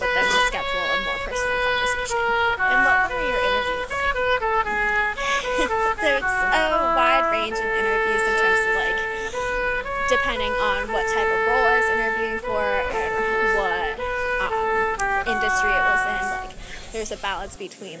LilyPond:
\new Staff \with { instrumentName = "oboe" } { \time 4/4 \tempo 4 = 116 b'4 cis''4. b'4. | ais'4 fis'4 b'4. cis''8 | b'8 a'8 gis'4 cis''8 b'8 a'8 gis'8 | fis'4 e'4. a'4.~ |
a'2 b'4 cis''4 | b'4 a'2. | b'4 a'2 b'4 | a'4 g'8 fis'2~ fis'8 | }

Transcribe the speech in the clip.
with them to schedule a more personal conversation. And what were your interviews like? There's a wide range of interviews in terms of like depending on what type of role I was interviewing for and what um, industry it was in. Like, there's a balance between